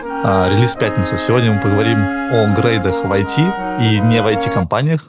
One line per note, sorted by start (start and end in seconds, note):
0.00 0.71 A#3
0.00 0.74 C#4
0.00 0.74 A#4
0.08 0.74 G5
0.74 1.45 C4
0.74 1.45 D#4
0.74 2.86 G#4
0.74 1.45 D#5
1.45 3.57 C#4
1.45 2.49 C#4
1.45 3.22 F5
2.49 2.84 C4
2.86 3.21 A#3
2.86 3.91 A#4
3.21 3.56 G#3
3.21 3.93 F#5
3.56 3.91 F#3
3.56 4.27 D#4
3.93 4.29 G#3
3.93 4.29 B4
3.93 4.63 F5
4.27 4.63 A#3
4.27 4.62 C#4
4.27 4.63 C#5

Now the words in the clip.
релиз в пятницу. Сегодня мы поговорим о грейдах в IT и не в IT-компаниях.